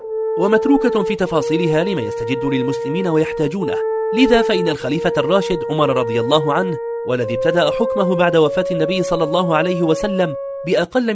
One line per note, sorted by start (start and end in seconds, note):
0.00 1.20 A4
1.23 3.57 A#4
3.57 4.77 A4
4.79 7.19 A#4
7.20 8.40 C5
8.42 10.80 C#5